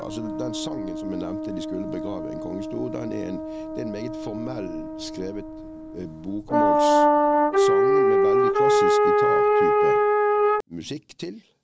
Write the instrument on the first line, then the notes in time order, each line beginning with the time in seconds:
trombone
0.00 D#4
6.50 D4
7.52 G4
8.54 G#4